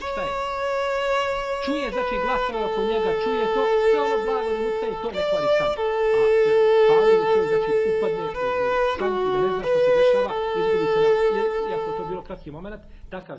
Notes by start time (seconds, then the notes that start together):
0.00 C#5
1.91 B4
2.52 A4
5.13 D5
5.76 A4
8.34 B4
8.99 F#4
9.63 B4
10.28 A4